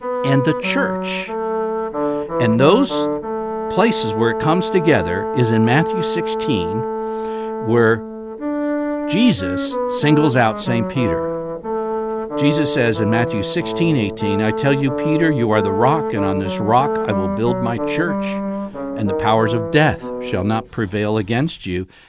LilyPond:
\new Staff \with { instrumentName = "bassoon" } { \time 4/4 \tempo 4 = 93 b4 fis4 a4 d8 e8 | fis8 d8 a2.~ | a1~ | a4 d'4. cis'8 b8 a8 |
gis8 fis8 e4 a4 d4 | e4 a,4 a4 d4 | a4 d8 fis8 a8 g8 fis8 d8 | g4 cis8 dis8 e4 b,4 | }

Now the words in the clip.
and the church. And those places where it comes together is in Matthew 16, where Jesus singles out St. Peter. Jesus says in Matthew 16, 18, I tell you, Peter, you are the rock, and on this rock I will build my church and the powers of death shall not prevail against you.